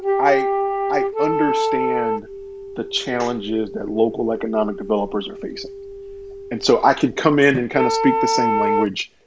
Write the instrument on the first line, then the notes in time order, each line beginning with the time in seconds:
saxophone
0.00 G4
1.12 A4
2.20 G4
7.75 A4